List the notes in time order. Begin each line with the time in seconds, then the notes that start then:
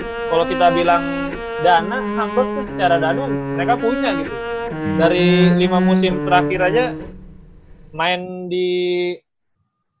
0.00 A#3
0.41 C4
0.86 C#4
1.33 A#3
1.77 G#3
2.68 C#3
3.79 C#4
4.27 A#3
4.70 D#3
5.17 F3
5.63 F#3
6.10 D3
6.54 D#3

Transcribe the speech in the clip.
kalau kita bilang dana Hamburg tuh secara dana mereka punya gitu. Iya. Dari lima musim terakhir aja main di